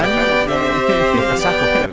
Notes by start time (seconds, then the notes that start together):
0.00 B3 G4 D5 G5
0.47 C4 C5 E5
1.17 F5
1.38 B3 D5 G5